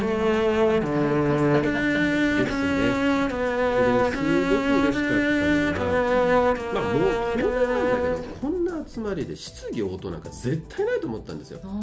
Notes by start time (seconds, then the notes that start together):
0.00 A3
0.82 D3
1.63 D4
2.48 C#4
3.30 B3
4.14 C#4
4.93 D4
5.76 B3
6.56 A#3
7.40 B3